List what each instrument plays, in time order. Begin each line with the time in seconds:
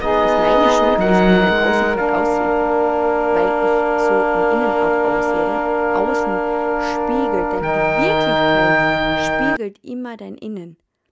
0.00 cello B3, trombone D#4, saxophone G#4, oboe D#5
0.97 cello F#3, saxophone A#4, oboe F#5
1.49 cello G#3
1.96 cello A#3, trombone D4, oboe F5
7.60 cello D#3, trombone D#4, oboe G5